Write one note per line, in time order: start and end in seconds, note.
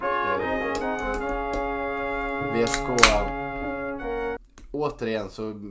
0.00 0.41 C#4
0.00 0.39 F4
0.00 4.01 G#4
0.00 0.38 C#5
0.38 0.62 C4
0.38 0.60 D#4
0.38 0.78 D#5
0.61 0.80 A#3
0.61 0.81 C#4
0.80 1.00 C4
0.80 0.99 D#4
0.80 1.19 F#5
0.99 1.19 G#3
0.99 1.19 C4
1.19 2.39 C#4
1.19 4.37 C#4
1.19 3.98 F5
2.40 3.60 C#3
3.61 4.01 C#4
3.98 4.37 A#3
3.98 4.37 A#4
3.98 4.37 F#5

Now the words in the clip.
Eh, VSK, återigen så